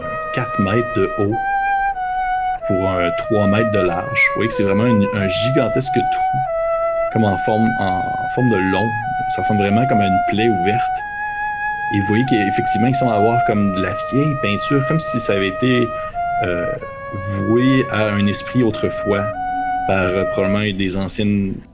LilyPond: \new Staff \with { instrumentName = "flute" } { \time 4/4 \tempo 4 = 93 dis''2 g''4 fis''4 | e''4 dis''4 cis''4 b'4 | e''4 fis''4 e''4 fis''4~ | fis''4 gis''4 fis''4 f''4 |
fis''4 gis''2 fis''4 | f''4 dis''2.~ | dis''4 f''8 dis''8 cis''2~ | cis''4 dis''4 fis''4 dis''4 | }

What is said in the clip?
un 4 mètres de haut pour un 3 mètres de large. Vous voyez que c'est vraiment un gigantesque trou, comme en forme, en, en forme de long. Ça ressemble vraiment comme à une plaie ouverte. Et vous voyez qu'effectivement, il semble avoir comme de la vieille peinture, comme si ça avait été euh, voué à un esprit autrefois par euh, probablement des anciennes